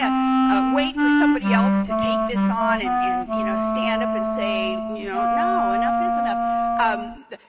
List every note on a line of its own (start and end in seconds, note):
0.00 0.92 C4
0.94 1.39 D4
1.39 1.86 G3
1.86 2.31 A3
2.31 2.55 G3
2.56 2.80 A3
2.81 3.26 B3
3.26 5.11 A3
5.11 7.18 A#3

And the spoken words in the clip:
of uh, wait for somebody else to take this on and, and, you know, stand up and say, you know, no, enough is enough. Um,